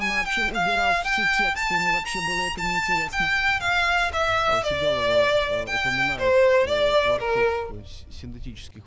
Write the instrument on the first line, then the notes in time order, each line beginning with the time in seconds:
violin
0.00 G#5
0.25 G5
0.54 F5
1.04 G5
1.55 A5
2.05 A#5
2.57 A5
3.12 G5
3.60 F5
4.12 E5
4.63 D5
5.66 G5
6.18 C5
6.67 D5
7.19 A#4